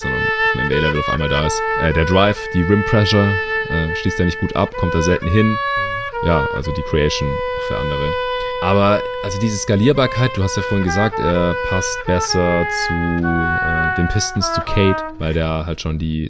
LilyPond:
\new Staff \with { instrumentName = "oboe" } { \time 4/4 \tempo 4 = 127 a'4. b'8 cis''8 b'8 a'4 | b'4 a'2.~ | a'2 b'4 cis''4~ | cis''4 ais'4 b'2~ |
b'1~ | b'4 c''4 b'4 g'8 a'8 | b'4. a'8 gis'2 | fis'2~ fis'8 e'8 dis'4 | }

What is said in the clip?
dann auf dem NBA-Level auf einmal da ist. Äh, der Drive, die Rim Pressure, äh, schließt er nicht gut ab, kommt da selten hin. Mhm. Ja, also die Creation auch für andere. Aber also diese Skalierbarkeit, du hast ja vorhin gesagt, er passt besser zu äh, den Pistons, zu Kate, weil da halt schon die